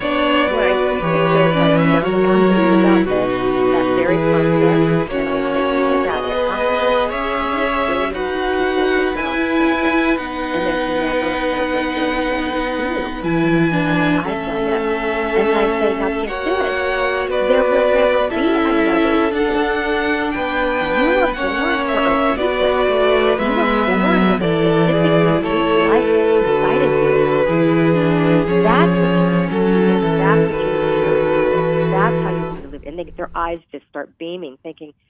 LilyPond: <<
  \new Staff \with { instrumentName = "violin" } { \time 4/4 \tempo 4 = 59 d''4 cis''8 d''16 e''16 cis''4 b'4~ | b'4 cis''4 dis''4 e''4 | fis''4 gis''4 fis''2~ | fis''4 gis''4 e''2 |
fis''4 d''4 e''4 fis''4 | g''4 fis''8 e''8 d''4 e''4 | d''4 cis''8 b'2~ b'8 | cis''4 a'4 b'2 | }
  \new Staff \with { instrumentName = "violin" } { \time 4/4 cis''8 b'4. ais'4 fis'4 | gis'4 fis'4~ fis'16 b'8. cis''4 | b'1~ | b'2 a'2 |
cis''4 b'4 a'2 | b'4 cis''4 b'2 | a'8 gis'8 a'2 gis'4~ | gis'4 a'2. | }
  \new Staff \with { instrumentName = "viola" } { \time 4/4 d'8 fis'8 g'8 cis'8 fis'8 e'8 dis'4 | e'4 cis'4 gis'2 | fis'4 e'4 dis'2~ | dis'4 e'8 d'8 cis'2 |
fis'2 e'4 d'4~ | d'4 cis'4 fis'4 b4 | e'2 fis'4 e'8 d'8 | cis'2 fis'2 | }
  \new Staff \with { instrumentName = "cello" } { \time 4/4 b4 e4 fis4 b,4 | e4 ais4 b4 cis'4 | dis'4 e'4 b2~ | b4 e4 a2 |
ais4 b4 cis'4 d'4 | b4 ais4 b8 a8 gis8 fis8 | e4 a4 d4 e4 | f4 fis8 e8 dis4 e4 | }
>>